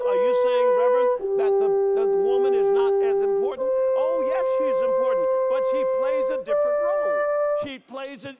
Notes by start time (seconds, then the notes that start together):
0.00 B4
1.19 G4
3.57 C5
6.47 D5